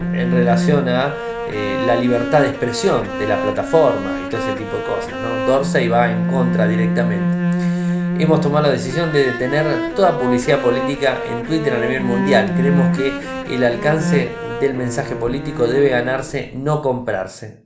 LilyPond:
\new Staff \with { instrumentName = "cello" } { \time 4/4 \tempo 4 = 118 f2 ais4 c'4 | cis'4 ais4 c'4 cis'4~ | cis'8 c'8 ais4 c'4 f4~ | f1~ |
f4. f'4 e'4 b8~ | b8 c'4 ais4 a4 g8~ | g8 f4 cis'8 c'8 ais8 gis8 f8 | ais4 ais,4 dis2 | }